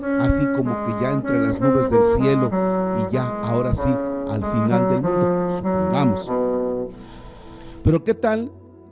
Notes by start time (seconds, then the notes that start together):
0.00 C#4
0.64 G#3
1.22 C#4
1.60 C4
1.90 A#3
2.18 G#3
2.50 F#3
3.12 G#3
3.76 C#3
4.40 G#3
4.69 F#3
5.02 F3
5.62 F#3
6.25 B2